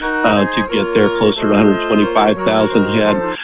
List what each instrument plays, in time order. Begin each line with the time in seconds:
0.00 bassoon D#4, clarinet D#4, oboe F#4, flute A#4
0.34 oboe G#4, flute C5
0.68 bassoon A#3, clarinet F4, oboe A#4, flute C#5
1.34 bassoon A3, clarinet F#4, oboe C5, flute D#5
1.68 clarinet F4
2.00 bassoon A#3, flute C#5
2.34 bassoon F#3, clarinet F#4, oboe A#4
2.69 bassoon D#3, flute C5
3.02 bassoon F3, clarinet F4, oboe A4
3.19 clarinet D#4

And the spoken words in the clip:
uh, to get there closer to 125,000 head.